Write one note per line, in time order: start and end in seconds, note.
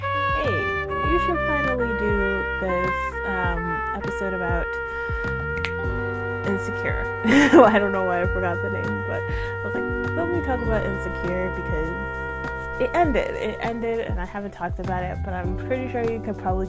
0.01 0.43 C#5
0.43 0.88 D5
0.88 1.33 C#5
1.33 1.77 D5
1.78 2.67 A#4
2.67 3.11 C5
3.12 3.55 A#4
3.55 4.00 A4
4.00 14.22 A#4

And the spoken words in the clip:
hey, you should finally do this um, episode about insecure. I don't know why I forgot the name, but I was like, let me talk about insecure because it ended. It ended, and I haven't talked about it, but I'm pretty sure you could probably